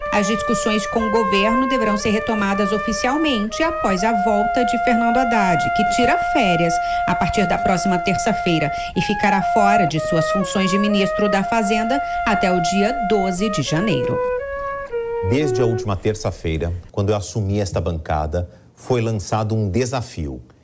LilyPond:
\new Staff \with { instrumentName = "flute" } { \time 4/4 \tempo 4 = 121 d''2 c''2 | d''2. dis''4 | f''1~ | f''1~ |
f''2 gis''4 f''4 | dis''4 cis''4 dis''4 f''4~ | f''2. dis''8 cis''8 | b'4 cis''4 ais'4 fis'4 | }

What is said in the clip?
As discussões com o governo deverão ser retomadas oficialmente após a volta de Fernando Haddad, que tira férias a partir da próxima terça-feira e ficará fora de suas funções de ministro da Fazenda até o dia 12 de janeiro. Desde a última terça-feira, quando eu assumi esta bancada, foi lançado um desafio.